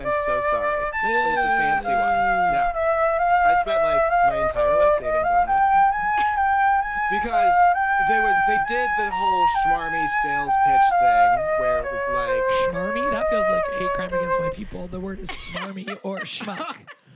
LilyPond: \new Staff \with { instrumentName = "flute" } { \time 4/4 \tempo 4 = 132 d''2 a''4 g''4 | f''2 e''4 f''4 | e''4 f''8 dis''8 d''4 dis''8 f''8 | g''4 gis''4 g''4 gis''4 |
f''4 g''2 gis''4 | ais''4 g''8 gis''4. g''4 | f''4 dis''4 cis''4 c''4 | cis''4 dis''4 cis''4 c''4 | }